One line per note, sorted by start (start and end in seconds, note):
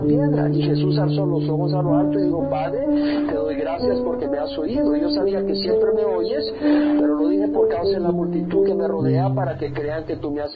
0.00 1.86 D3
1.86 2.33 D4
2.38 2.83 C#4
2.83 3.29 D4
3.29 3.77 C#4
3.80 4.22 B3
4.22 4.70 C#4
4.75 5.19 D4
5.19 5.66 G3
5.66 6.60 A3
6.61 7.53 D4
7.53 7.77 A3
7.82 8.02 G3
8.02 8.49 F3
8.52 8.99 G3
8.99 9.47 C3